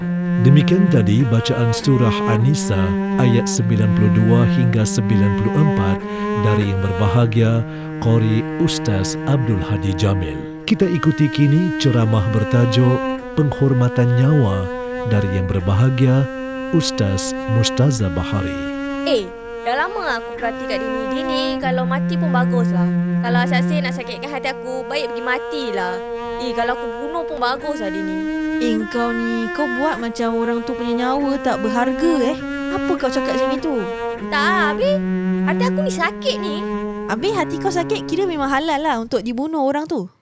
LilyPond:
\new Staff \with { instrumentName = "cello" } { \time 4/4 \tempo 4 = 50 f4 ais8 gis8 g4 f4 | g4 gis8 ais8 dis2~ | dis4 dis'4 c'4 b4~ | b4 c'2 cis'4 |
ais4 c'4 f2 | ais2. dis'4 | f'4 ais4 c'4 cis'8 c'8 | ais8 gis8 fis4 gis4 cis4 | }